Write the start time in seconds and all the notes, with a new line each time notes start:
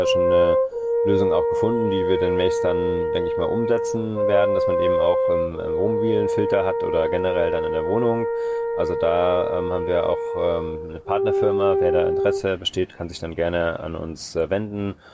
0.00 C5
0.71 A#4
4.13 C5
5.54 A#4
11.05 G4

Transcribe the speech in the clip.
ja schon eine Lösung auch gefunden, die wir demnächst dann, denke ich mal, umsetzen werden, dass man eben auch im, im Wohnmobil einen Filter hat oder generell dann in der Wohnung. Also da ähm, haben wir auch ähm, eine Partnerfirma. Wer da Interesse besteht, kann sich dann gerne an uns äh, wenden.